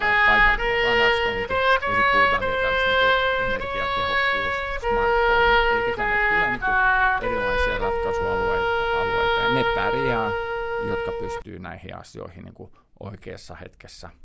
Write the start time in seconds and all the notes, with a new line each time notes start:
0.00 G#4
0.58 A#4
1.49 C5
1.81 C#5
2.40 C5
3.59 C#5
4.82 A#4
5.97 G#4
6.61 F#4
7.22 B4
7.80 A#4